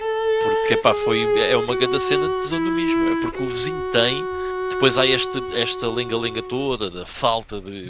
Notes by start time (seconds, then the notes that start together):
0.00 A4
0.84 G#4
1.70 F#4
2.50 E4
3.34 F#4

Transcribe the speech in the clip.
Porque epá, foi, é uma grande cena de tesão do mesmo. É porque o vizinho tem, depois há este, esta lenga-lenga toda da falta de.